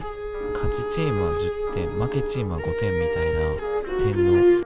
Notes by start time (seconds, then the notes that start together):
0.00 G#4
2.58 A#4
3.58 G#4
3.87 F#4
4.14 F4